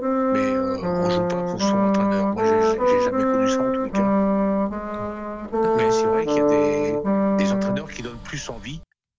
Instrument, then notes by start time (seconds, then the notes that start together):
bassoon
0.00 C4
0.81 F3
1.58 G3
2.36 A3
2.77 B3
3.10 C4
3.92 G3
4.69 G#3
5.51 A3
6.24 D3
7.03 G3